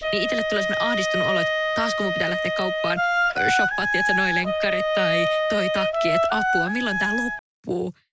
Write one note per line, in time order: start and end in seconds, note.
0.01 2.96 D#5
2.96 3.33 F5
3.34 3.70 F#5
3.70 4.44 G#5
4.44 5.92 D#5
5.93 6.29 E5
6.29 6.66 F#5
6.66 7.39 G#5